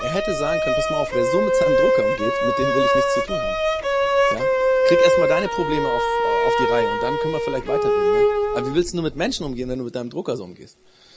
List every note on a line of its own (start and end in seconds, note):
0.00 1.09 D#5
1.11 2.18 C5
2.18 3.27 C#5
3.27 3.82 D#5
3.82 4.37 C#5
4.38 5.43 C5
5.43 7.62 A#4
7.66 8.75 G#4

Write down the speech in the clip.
Er hätte sagen können, pass mal auf, wer so mit seinem Drucker umgeht, mit dem will ich nichts zu tun haben. Ja? Krieg erstmal deine Probleme auf, auf die Reihe und dann können wir vielleicht weiterreden. Ne? Aber wie willst du nur mit Menschen umgehen, wenn du mit deinem Drucker so umgehst?